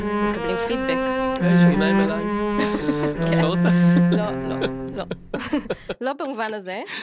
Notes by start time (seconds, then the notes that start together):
0.00 G#3
0.35 A#3
0.70 C4
1.40 F3
1.73 G3
2.08 G#3
2.80 D3
3.16 E3
3.51 F3
4.21 C3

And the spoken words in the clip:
מקבלים פידבק. היי. עיניים אליי. לא, את כן. לא רוצה? לא, לא, לא. לא במובן הזה,